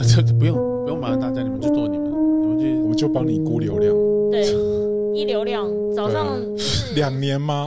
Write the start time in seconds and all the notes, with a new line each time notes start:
0.00 A#2
0.52 B3
1.06 C4
1.62 D4
2.11 D#4
3.16 D#3
3.70 G#3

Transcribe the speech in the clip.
不用不用麻烦大家，你们去做你们的，你们去我们就帮你估流量嘛。对，一流量早上就是两年吗？